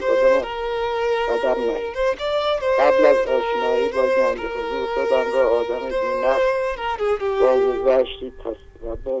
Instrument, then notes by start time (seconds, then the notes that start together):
violin
0.00 C5
0.42 A#4
1.94 C5
2.19 D5
2.60 C5
3.26 A#4
3.92 C5
4.37 A#4
5.89 C5
6.76 A#4
6.98 G#4
7.19 G4